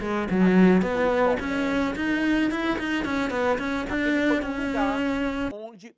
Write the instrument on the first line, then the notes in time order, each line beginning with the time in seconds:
cello
0.00 G#3
0.30 F#3
0.82 B3
1.39 C#4
1.95 D#4
2.50 E4
2.78 D#4
3.04 C#4
3.30 B3
3.58 C#4
3.89 D4
4.41 C#4